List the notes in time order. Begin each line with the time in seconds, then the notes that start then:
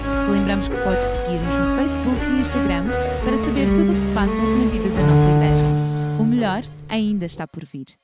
0.00 C#4
0.73 B3
1.42 C#4
2.18 D4
2.50 C#4
2.86 B3
3.21 A3
3.55 G3
4.25 A3
4.98 D3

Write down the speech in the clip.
Te lembramos que podes seguir-nos no Facebook e Instagram para saber tudo o que se passa na vida da nossa igreja. O melhor ainda está por vir.